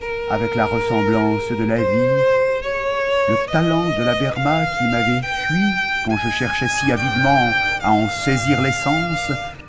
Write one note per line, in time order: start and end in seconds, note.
0.00 1.74 A#4
1.76 2.62 C5
2.62 3.47 C#5
3.47 4.34 D#5
4.35 5.22 F5
5.22 6.09 G5
6.09 6.96 G#5
6.96 7.80 G5
7.80 9.54 F5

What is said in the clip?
avec la ressemblance de la vie, le talent de la Berma qui m'avait fui quand je cherchais si avidement à en saisir l'essence,